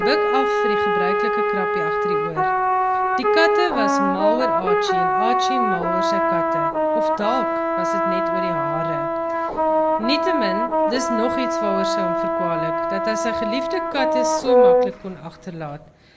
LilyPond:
\new Staff \with { instrumentName = "trombone" } { \time 4/4 \tempo 4 = 129 gis'1~ | gis'4 fis'2 gis'4 | cis'4 dis'8 e'8 gis'8 fis'4.~ | fis'8 e'2 dis'4 e'8~ |
e'1~ | e'8 dis'4 e'4. dis'8 e'8~ | e'1~ | e'2 dis'4 b4 | }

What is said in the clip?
buig af vir die gebruikelike krappie agter die oor. Die katte was mal oor Archie en Archie mal oor sy katte, of dalk was dit net oor die hare. Nietemin, dis nog iets waaroor sy hom verkwalik, dat hy sy geliefde katte so maklik kon agterlaat.